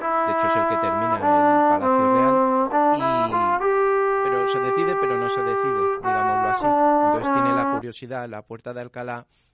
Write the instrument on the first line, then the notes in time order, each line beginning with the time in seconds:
trombone
0.00 E4
1.21 D4
1.80 C4
2.71 D4
2.99 E4
3.31 F4
3.60 G4
6.04 F#4
6.60 D4
7.22 C#4